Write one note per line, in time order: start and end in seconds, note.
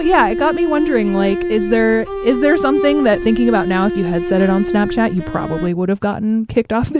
0.00 2.05 F4
2.05 3.09 G4
3.10 5.17 F4
5.18 5.68 D#4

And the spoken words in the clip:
Yeah, it got me wondering. Like, is there is there something that thinking about now? If you had said it on Snapchat, you probably would have gotten kicked off the